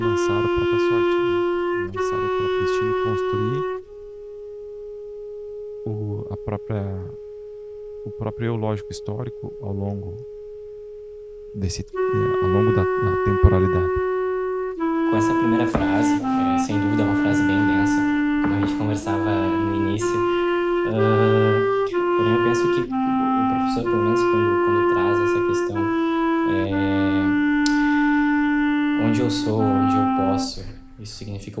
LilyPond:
\new Staff \with { instrumentName = "clarinet" } { \time 4/4 \tempo 4 = 63 f'2 fis'2 | gis'1~ | gis'1~ | gis'8 fis'2. e'8~ |
e'8 d'8 c'8 d'2~ d'8 | e'4 f'4 g'4 f'4 | c'4 f'2 e'4 | d'2. c'4 | }